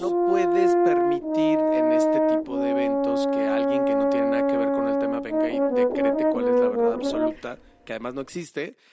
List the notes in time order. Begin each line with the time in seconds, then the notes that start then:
0.00 F4
1.21 D#4
2.44 C#4
5.29 D#4
5.50 C#4
5.70 B3
5.93 C#4
6.13 D#4
6.33 B3
6.73 A#3
6.94 B3
7.01 C#4
7.12 D#4